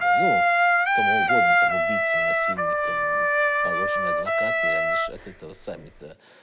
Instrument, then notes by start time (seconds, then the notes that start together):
trumpet
0.00 F5
0.85 G5
1.28 F5
1.69 E5
2.56 D5
4.25 E5